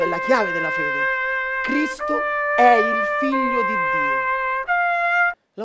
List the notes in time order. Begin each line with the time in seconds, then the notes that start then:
0.00 C5
1.99 D5
3.31 C5
4.67 F5